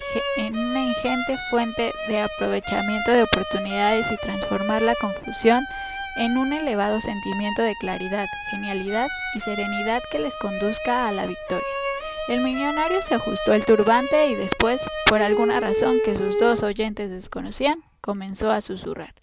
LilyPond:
\new Staff \with { instrumentName = "violin" } { \time 4/4 \tempo 4 = 115 cis''4 dis''4 f''8 fis''8 dis''4~ | dis''4 f''4 dis''4 f''4 | d''2 g''2~ | g''4 ais''2 gis''4~ |
gis''4 fis''4 f''4 dis''4~ | dis''2 cis''4 dis''4 | e''4 dis''4 cis''2 | dis''4 gis'4 a'4 gis'4 | }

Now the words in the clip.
en una ingente fuente de aprovechamiento de oportunidades y transformar la confusión en un elevado sentimiento de claridad, genialidad y serenidad que les conduzca a la victoria. El millonario se ajustó el turbante y después, por alguna razón que sus dos oyentes desconocían, comenzó a susurrar.